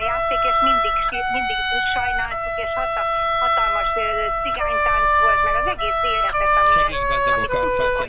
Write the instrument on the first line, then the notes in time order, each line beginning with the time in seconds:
oboe
0.00 E5
1.12 F#5
2.29 E5
4.58 D5
5.77 E5
6.33 D5
6.91 C#5
7.48 B4